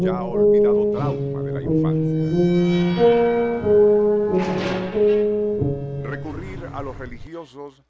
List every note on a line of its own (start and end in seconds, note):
0.00 0.32 F#3
0.32 0.98 G#3
0.98 1.64 C#3
1.65 2.30 D#3
2.30 2.96 F3
2.96 3.62 A#3
3.63 4.29 G#3
4.30 4.93 F#3
4.93 5.59 G#3
5.60 6.26 C#3